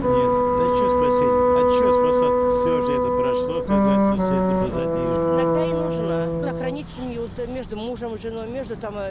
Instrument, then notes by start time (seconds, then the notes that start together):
bassoon
0.00 B3
3.67 G3
4.16 F#3
4.69 E3